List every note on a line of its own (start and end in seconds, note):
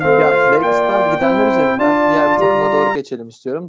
0.00 0.62 A3
0.00 0.30 C4
0.00 0.60 C5
0.00 0.59 F5
0.30 1.19 F4
0.62 1.19 A#3
0.62 1.21 D5
0.62 1.79 G5
1.19 1.77 C4
1.19 1.78 E4
1.19 1.78 C5
1.77 2.36 D4
1.77 2.95 F4
1.77 2.95 D5
1.77 2.38 A5
2.38 2.95 G3
2.38 2.95 A#5